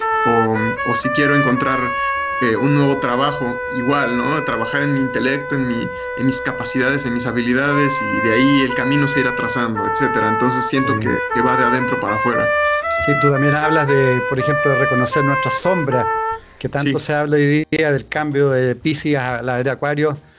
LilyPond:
\new Staff \with { instrumentName = "trumpet" } { \time 4/4 \tempo 4 = 117 a'4 b'8 cis''8 d''4 cis''4~ | cis''4 b'2.~ | b'1~ | b'2. c''4~ |
c''4 b'2 a'4~ | a'4 cis''8 b'8 a'4 b'8 c''8 | d''4 e''4 d''8 a'8 b'4 | d''4. c''4 b'8 a'4 | }